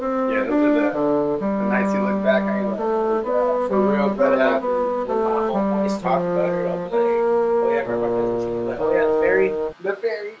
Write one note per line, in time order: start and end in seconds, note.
0.00 0.46 C4
0.48 0.92 D4
0.92 1.38 D3
1.39 2.77 G3
2.77 3.23 A3
3.23 3.69 B3
3.70 4.16 G3
4.16 4.60 C4
4.60 5.06 B3
5.07 5.52 A3
5.52 5.98 G3
6.02 6.90 F3
6.90 7.83 A#3
7.83 8.76 A#2
8.77 9.70 D#3